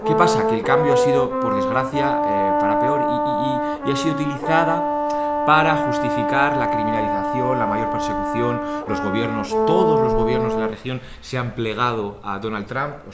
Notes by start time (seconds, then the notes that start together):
0.00 A3
0.65 B3
1.29 C4
1.91 D4
3.79 C#4
4.43 D4
8.87 C#4
9.48 A3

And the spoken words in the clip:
¿Qué pasa? Que el cambio ha sido, por desgracia, eh, para peor y, y- y- y ha sido utilizada para justificar la criminalización, la mayor persecución. Los gobiernos, todos los gobiernos de la región se han plegado a Donald Trump, o